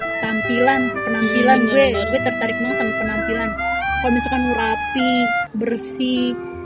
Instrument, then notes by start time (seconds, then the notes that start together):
trumpet
0.00 E5
0.94 D5
1.93 E5
3.57 F5
3.81 G5
4.05 G#5
4.98 F5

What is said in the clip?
Tampilan penampilan Hmm, gue. bener-bener. gue tertarik banget sama penampilan. Kalau misalkan lu rapi bersih